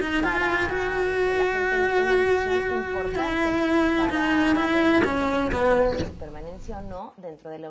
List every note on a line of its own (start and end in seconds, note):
0.00 0.23 D#4
0.23 0.69 F4
0.69 3.15 F#4
3.15 4.09 E4
4.09 4.55 D#4
4.55 5.02 E4
5.04 5.51 C#4
5.52 5.99 B3